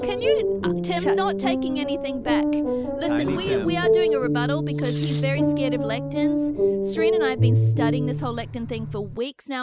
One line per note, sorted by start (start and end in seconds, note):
0.00 0.20 B3
0.22 0.40 A3
0.40 0.60 G3
0.63 1.03 F3
1.03 1.41 G3
1.41 1.80 C4
1.80 2.21 C#4
2.26 2.64 D4
2.64 2.84 B3
2.84 3.02 C#4
3.02 3.23 D4
3.24 3.44 F#3
3.45 3.61 G3
3.61 3.81 E3
3.82 4.21 A3
4.21 5.31 D3
5.37 5.76 D4
5.76 6.13 C#4
6.13 6.53 D4
6.57 6.95 G3
6.95 7.35 A3
7.38 7.75 A2
7.75 8.15 D3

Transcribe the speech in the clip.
Can you? Uh, Tim's ta- not taking anything back. Listen, Tiny we Tim. we are doing a rebuttal because he's very scared of lectins. Serene and I have been studying this whole lectin thing for weeks now.